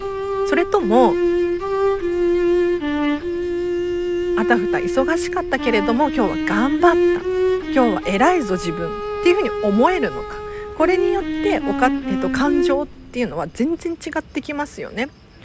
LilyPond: \new Staff \with { instrumentName = "viola" } { \time 4/4 \tempo 4 = 150 g'2 f'2 | g'4 f'2 d'4 | f'1~ | f'2 d'4 dis'4~ |
dis'4 f'4 fis'4 dis'4 | gis'1~ | gis'2. f'4 | dis'4 cis'4 c'4 f'4 | }